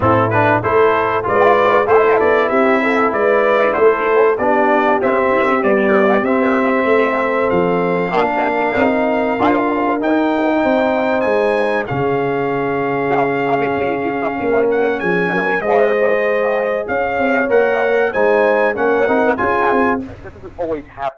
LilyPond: <<
  \new Staff \with { instrumentName = "trumpet" } { \time 4/4 \tempo 4 = 96 a'8 b'8 c''4 d''4 c''8 d''8 | e''4 d''4 c''4 d''4 | e''4 d''4 e''2 | f''1 |
g''2 gis''4 f''4~ | f''2.~ f''8 fis''8 | gis''4 dis''2 f''4 | fis''4 gis''4 fis''4 gis''4 | }
  \new Staff \with { instrumentName = "horn" } { \time 4/4 e'4 a'4 b'4 a'4 | g'8 a'8 b'4 a'4 g'4~ | g'2. a'4~ | a'4 ais'2.~ |
ais'4 c''2 gis'4~ | gis'2. ais'4 | gis'8 ais'8 c''2 cis''4~ | cis''4 c''4 ais'4 gis'4 | }
  \new Staff \with { instrumentName = "trombone" } { \time 4/4 c'8 d'8 e'4 f'4 e'4~ | e'2. d'4 | c'4 g4 c'2~ | c'4 d'4 dis'4 f'4 |
dis'2. cis'4~ | cis'1~ | cis'4 gis'2. | ais'4 dis'4 cis'8 dis'8 f'4 | }
  \new Staff \with { instrumentName = "tuba" } { \time 4/4 a,4 a4 gis4 a8 b8 | c'4 gis4 a4 b4 | c'4 b4 c'4 a4 | f4 ais4 c'4 d'4 |
dis'4 c'4 gis4 cis4~ | cis2 cis'4 ais4 | f8 fis8 gis2 cis'8 c'8 | ais4 gis4 ais8 c'8 cis'8 c'8 | }
>>